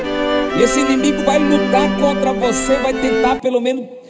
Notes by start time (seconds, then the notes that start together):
0.00 B3 D4 G4 D5
0.49 C4 E5
0.97 G3 B3 D5
2.41 C4 E5
2.64 B3
2.88 A3 A4 F#5